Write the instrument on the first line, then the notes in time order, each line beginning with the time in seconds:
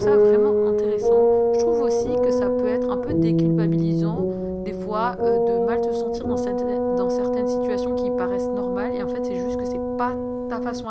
tuba
0.00 G#3
1.01 A#3
2.05 B3
3.09 E3
4.15 F#3
5.17 A#3
6.24 B3